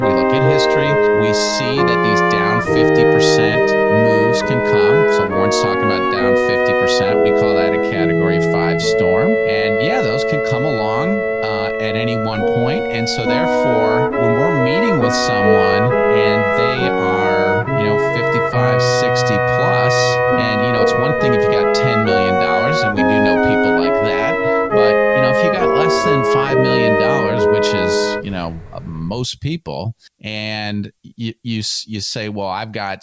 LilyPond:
<<
  \new Staff \with { instrumentName = "trumpet" } { \time 4/4 \tempo 4 = 68 c''2 d''4 dis''4~ | dis''4 b'4 cis''4 dis''4 | e''1~ | e''2 fis''2 |
e''4 dis''4 e''4 fis''4 | e''4 dis''2.~ | dis''8 e''8 fis''4 gis''8 fis''8 e''4 | dis''4 cis''4 dis''4 b'4 | }
  \new Staff \with { instrumentName = "horn" } { \time 4/4 g'4 gis'2 g'4 | ais'4 gis'4 fis'2 | e'4 gis'4 cis''2~ | cis''2. b'8 a'8 |
gis'8 ais'8 b'2 ais'4 | gis'8 ais'8 b'2.~ | b'4 cis''4 gis'4. ais'8 | c''4 g'8 gis'8 ais'4 gis'4 | }
  \new Staff \with { instrumentName = "trombone" } { \time 4/4 dis'2 f'4 ais4 | dis'4. e'8 dis'8 cis'8 b4~ | b4 e'2.~ | e'2. dis'4 |
e'4 fis'4 gis'4 cis'8 dis'8 | e'4 fis'2. | gis'4 fis'4 dis'4 e'4 | gis'4 e'4 dis'2 | }
  \new Staff \with { instrumentName = "tuba" } { \time 4/4 c'8 ais8 gis4 f4 dis4 | g4 gis4 ais4 b4 | gis4 e4 a2~ | a2 ais4 b4 |
cis'4 b8 a8 gis4 fis4 | cis4 b,2 b8 ais8 | gis4 ais4 c'4 cis'4 | gis4 ais8 gis8 g4 gis4 | }
>>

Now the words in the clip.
We look at history. We see that these down 50% moves can come. So Warren's talking about down 50%. We call that a category five storm. And yeah, those can come along uh, at any one point. And so therefore, when we're meeting with someone and they are, you know, 55, 60 plus, and, you know, it's one thing if you got $10 million, and we do know people like that. But, you know, if you got less than $5 million, which is, you know, uh, most people, and you, you, you say, well, I've got